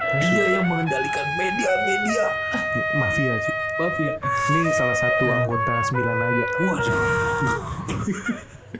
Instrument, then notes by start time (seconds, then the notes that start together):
trumpet
0.00 E5
0.63 F#5
0.86 G#5
1.68 F#5
2.08 D#5
4.21 C#5
4.63 D#5
5.50 C#5
5.94 B4
6.77 A#4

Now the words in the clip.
Dia yang mengendalikan media-media Mafia sih Maaf ya Ini salah satu anggota Sembilan Naga Waduh